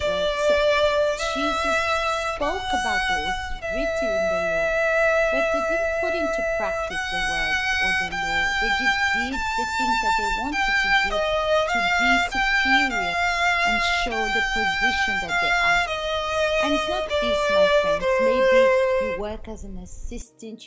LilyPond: \new Staff \with { instrumentName = "violin" } { \time 4/4 \tempo 4 = 100 d''2 e''2 | fis''2 e''2~ | e''2.~ e''8 fis''8~ | fis''4. g''2 a''8~ |
a''4. g''4 dis''4 f''8~ | f''8 g''4 f''2 g''8~ | g''4. f''4 dis''4.~ | dis''8 d''4. c''2 | }